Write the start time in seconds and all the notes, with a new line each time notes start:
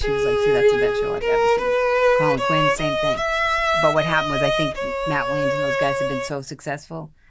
0.02 G#4
1.20 A#4
1.58 B4
2.37 C#5
2.78 D#5
3.17 E5
3.95 D#5
4.74 C#5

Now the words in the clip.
She was like, "Sue, that's the best show I've ever seen." Colin Quinn, same thing. But what happened was, I think Matt Williams and those guys had been so successful